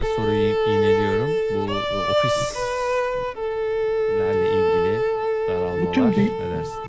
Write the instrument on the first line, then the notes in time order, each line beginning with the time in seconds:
violin
0.01 A4
1.67 D5
2.54 B4
3.34 A4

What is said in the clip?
soruyu iğneliyorum. Bu e, ofislerle ilgili daralmalar Bütün dü- ne dersin?